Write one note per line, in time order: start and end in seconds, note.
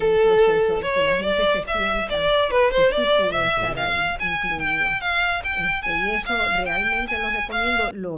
0.00 0.82 A4
0.82 1.22 C#5
1.22 1.63 D5
1.67 2.08 E5
2.09 2.50 D5
2.50 2.71 B4
2.71 2.91 C5
2.91 3.31 D5
3.31 3.73 E5
3.76 4.18 F5
4.19 4.59 G#5
4.59 5.00 G5
5.00 5.42 F5
5.44 5.82 G5
5.82 6.24 G#5
6.25 6.65 F5
6.65 7.07 G5
7.07 7.49 G#5
7.51 7.91 F5